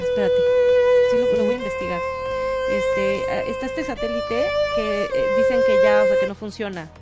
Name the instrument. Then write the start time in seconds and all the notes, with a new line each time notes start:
violin
0.00 B4
1.58 C5
3.97 D5
5.10 C5